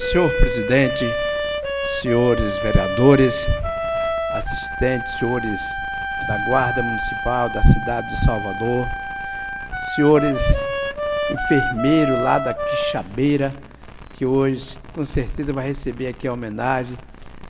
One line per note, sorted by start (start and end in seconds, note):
0.00 0.79 B4
0.82 1.63 D5
1.63 2.03 C#5
2.04 3.62 D5
3.62 4.43 E5
4.44 9.71 G5
9.71 10.11 F#5
10.13 10.32 E5
10.32 10.53 D5
10.53 10.93 C#5
10.96 11.34 D5
11.34 11.75 F#5
11.75 12.55 E5
12.55 12.96 D5